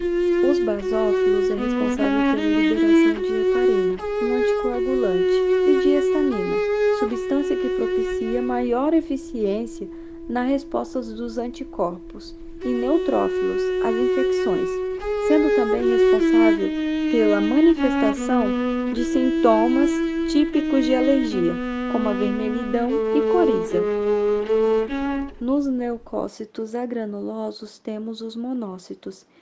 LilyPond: \new Staff \with { instrumentName = "viola" } { \time 4/4 \tempo 4 = 76 f'4 fis'4 b8 cis'8 dis'8 e'8 | fis'4 gis'4 fis'2 | gis'4 fis'2 e'4~ | e'1 |
fis'2. gis'4 | fis'8 e'8 dis'4. cis'8 b4 | e'2 dis'4 b4~ | b4 a4 gis4 a8 cis'8 | }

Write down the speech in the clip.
Os basófilos é responsável pela liberação de heparina, um anticoagulante, e de estamina, substância que propicia maior eficiência na resposta dos anticorpos, e neutrófilos, as infecções, sendo também responsável pela manifestação de sintomas típicos de alergia, como a vermelhidão e coriza. Nos leucócitos agranulosos temos os monócitos.